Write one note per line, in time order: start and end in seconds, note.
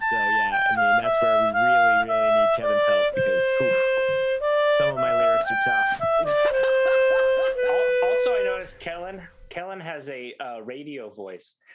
0.00 0.50 A5
0.50 0.76 G5
0.76 1.02 F5
1.02 1.52 E5
1.52 2.05 F5
2.07 2.59 E5
2.60 3.13 D5
3.13 4.40 C5
4.40 4.92 D5
4.95 5.44 E5
5.44 5.96 G5
5.99 6.24 E5
6.24 6.50 D5
6.51 7.55 C5
7.55 8.59 B4